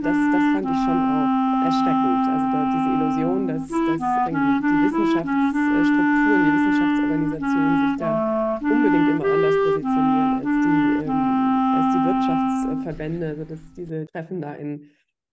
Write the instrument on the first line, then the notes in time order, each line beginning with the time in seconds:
clarinet
0.00 D4
0.61 C4
3.69 E4
3.98 B3
4.30 C#4
4.60 D4
4.90 E4
5.23 C#4
5.52 D4
7.38 C#4
7.98 A3
8.60 D4
9.20 G4
9.80 C4
10.41 D4
11.05 C4